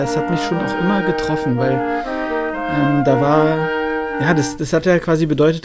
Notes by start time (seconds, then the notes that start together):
0.00 A#3 D4 A#4 F5
0.26 G#3
0.50 G3 D#4 G5
0.77 F3
1.01 D#3
1.55 A#3 D4 F5
1.78 G#4
2.02 C4 D#4 G4 D#5
2.28 A#3
2.52 G#3 C5 F5
3.03 A#3 D4 A#4
3.53 D#3 D#4 G5
4.08 D4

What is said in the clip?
es hat mich schon auch immer getroffen, weil ähm, da war, ja, das, das hat ja quasi bedeutet,